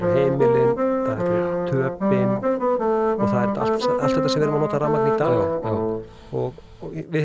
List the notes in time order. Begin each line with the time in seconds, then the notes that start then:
0.00 F3
0.38 A#3
0.75 C4
1.16 F3
2.00 G3
2.42 C4
2.58 B3
2.78 A3
3.17 G3
3.58 A3
3.80 B3
4.00 C4
4.39 G#3
4.82 A3
5.20 E3
5.61 A2